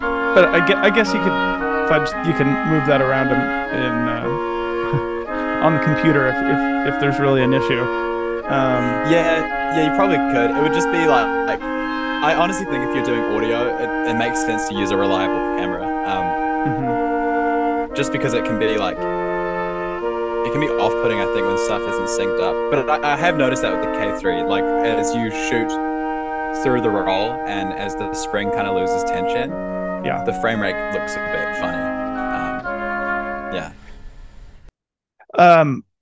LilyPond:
<<
  \new Staff \with { instrumentName = "flute" } { \time 4/4 \tempo 4 = 57 cis''4 dis''2 f''8 dis''8 | cis''4 dis''4 f''4 cis''4 | dis''4 f''4 g''4 gis''4~ | gis''4 g''4 gis''4 g''4 |
f''4 dis''2 d''4~ | d''2 dis''4 f''4 | g''2. f''4 | dis''8 f''16 fis''16 dis''2 cis''4 | }
  \new Staff \with { instrumentName = "oboe" } { \time 4/4 f'4 ais'8 fis'8 gis'2 | ais'4 gis'2 ais'4 | gis'2 ais'4 c''4 | ais'1~ |
ais'2 a'4 ais'4~ | ais'2~ ais'8 a'8 ais'4~ | ais'1~ | ais'4 gis'4. fis'8 f'4 | }
  \new Staff \with { instrumentName = "clarinet" } { \time 4/4 cis'2 c'4 cis'8 dis'8 | f'4 dis'4 cis'8 dis'8 f'4 | dis'4 cis'2 dis'4 | f'4 dis'4 f'4 dis'4 |
d'4 dis'4 f'2~ | f'2 dis'4 d'4 | dis'2. cis'4~ | cis'2 c'4 gis4 | }
  \new Staff \with { instrumentName = "bassoon" } { \time 4/4 ais8 gis8 fis8 dis8 gis4 cis4 | ais4 c'4 cis'4 ais4 | c'4 cis'4 ais4 c'4 | d'4 dis'4 d'4 dis'4 |
ais4 c'4 f4 ais4~ | ais2 c'4 ais4 | dis'2. ais4 | fis4 gis4 gis,4 cis4 | }
>>